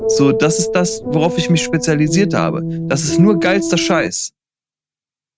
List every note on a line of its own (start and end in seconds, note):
0.00 1.02 A3
1.04 2.04 B3
2.04 3.06 E3
3.08 4.07 E4